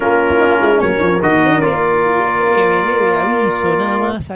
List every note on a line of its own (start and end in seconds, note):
0.00 0.61 A#3
0.00 1.18 C#4
0.00 0.78 F4
0.00 0.80 A#4
0.61 0.81 G#3
0.80 1.01 F#3
0.80 4.15 A#4
0.80 1.20 C#5
1.01 1.21 F3
1.22 1.61 D#3
1.22 1.62 F#4
1.22 1.60 D#5
1.60 4.14 A#3
1.60 4.15 F4
1.60 4.14 D5